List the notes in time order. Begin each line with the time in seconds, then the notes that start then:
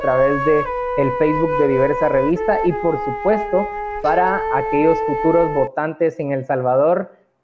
0.00 C#5
0.65 B4
2.35 A4
2.68 G#4
4.03 A4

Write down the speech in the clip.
través de el Facebook de Diversa Revista y por supuesto para aquellos futuros votantes en El Salvador,